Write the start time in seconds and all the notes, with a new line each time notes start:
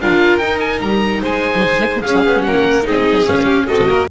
0.00 D4 F4 A#4 F5
0.37 D#4 G5
0.59 G#5
0.80 G3 A#5
1.20 G#3 C5 G#5
2.01 C#4 G#4 F5
2.24 B3
2.42 A#3 A#4 F#5
2.82 C4 D#4 G#4 D#5
3.25 C#4 F5
3.43 G4
3.66 C4 F#4 A4 D#5
3.88 A#3 A#4